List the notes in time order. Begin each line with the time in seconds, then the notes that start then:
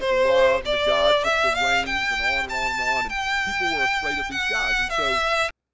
0.00 C5
0.65 D5
1.24 E5
1.54 F5
1.86 G5
2.49 A5
3.09 G5
4.31 F#5
4.89 E5